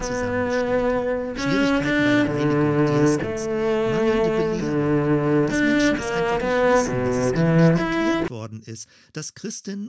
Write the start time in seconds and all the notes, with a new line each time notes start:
0.00 B3
1.37 C#4
1.83 D4
2.27 D3
3.22 A3
4.60 D3
5.50 D4
5.97 A#3
6.40 B3
6.87 B2
7.35 E3
7.77 E4